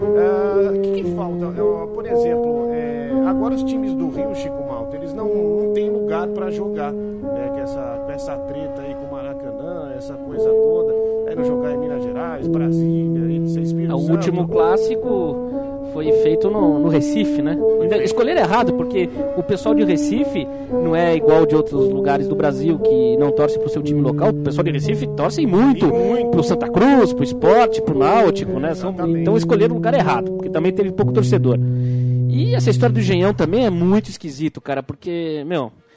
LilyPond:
\new Staff \with { instrumentName = "tuba" } { \time 4/4 \tempo 4 = 58 gis8 g8 f8 gis8 ais4 c'4 | cis'4 gis2 cis'4~ | cis'2 a4 b4 | e2 a8 b8 cis'8 a8 |
d'4 a4 b8 cis'8 d'8 cis'8 | b8 a8 g4 a4 d4 | gis4 ais4 b8 a8 g8 fis8 | e4 fis4 b,2 | }